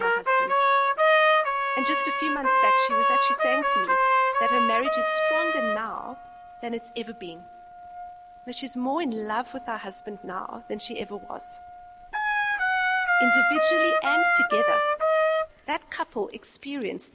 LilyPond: \new Staff \with { instrumentName = "trumpet" } { \time 4/4 \tempo 4 = 124 ais'8 c''8 cis''4 dis''4 cis''4~ | cis''4 c''4 cis''4 dis''8 cis''8 | c''4 cis''4 dis''2 | f''1~ |
f''1~ | f''1~ | f''4 gis''4 fis''4 f''4 | dis''4 f''4 d''4 dis''4 | }